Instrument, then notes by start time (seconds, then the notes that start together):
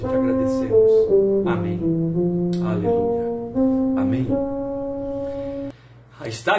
tuba
0.02 C4
0.69 A3
1.08 G3
1.44 F3
1.80 E3
2.14 F3
2.83 A#3
3.54 C4
4.29 C#4